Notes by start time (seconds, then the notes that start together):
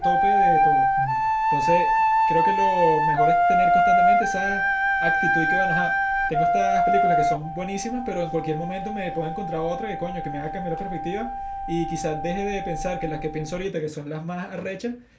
0.00 G5
1.05 A5
3.16 F5
4.21 G5
6.32 F5
7.34 G5